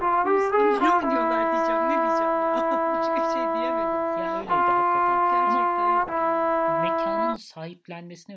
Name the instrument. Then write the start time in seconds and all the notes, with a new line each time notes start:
trombone
0.00 F4
0.25 G4
0.52 G#4
0.79 F4
1.03 E4
4.49 F4
6.07 E4